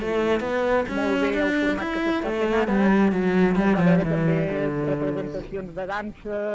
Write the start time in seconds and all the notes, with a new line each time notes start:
0.00 A3
0.40 B3
0.88 C#4
1.33 D4
1.78 E4
2.22 A3
2.67 G3
3.12 F#3
3.55 G3
3.77 F3
4.03 E3
4.49 D3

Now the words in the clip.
Vull dir, molt bé el format que s'està fent ara, es va veure també representacions de dansa,